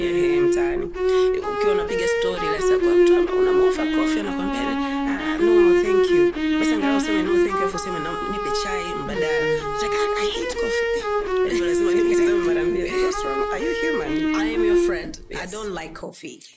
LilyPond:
\new Staff \with { instrumentName = "viola" } { \time 4/4 \tempo 4 = 128 f'2 fis'4 gis'4 | ais'4 gis'8 fis'8 f'4 fis'4 | dis'4 cis'2 dis'8 f'8~ | f'8 fis'8 f'8 dis'4 cis'8 dis'8 f'8 |
g'8 gis'2. ais'8~ | ais'8 gis'4. ais'16 b'16 ais'4 gis'8 | fis'8 f'2. fis'8 | gis'4 ais'4 dis'4 f'4 | }